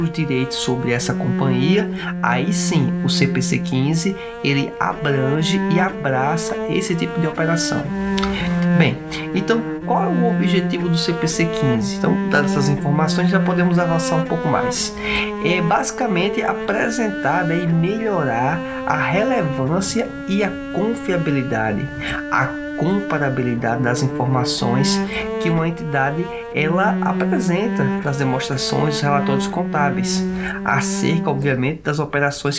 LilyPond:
\new Staff \with { instrumentName = "cello" } { \time 4/4 \tempo 4 = 61 ais4 fis4 f2 | ais4 a8 g8 a4 ais8 d'8 | g8 f8 dis4 f4 ais8 a8 | g4 f4 c'8 b8 gis4 |
a4 d'4 c'2 | cis'2 d'2 | d4 g8 a8 ais4 fis4 | g8 ais8 a8 g8 fis4 g4 | }